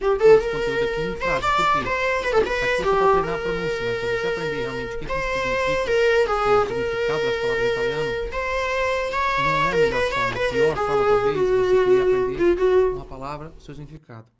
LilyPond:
\new Staff \with { instrumentName = "viola" } { \time 4/4 \tempo 4 = 148 g'8 a'8 ais'2 c''8 d''8~ | d''8 c''4 b'16 a'16 b'4 g'4 | ais'1~ | ais'8 c''2 ais'4 gis'8~ |
gis'8 ais'2.~ ais'8~ | ais'8 c''2 cis''4. | ais'8 b'8 cis''8 b'8 ais'8 gis'4. | fis'2~ fis'8 f'8 fis'4 | }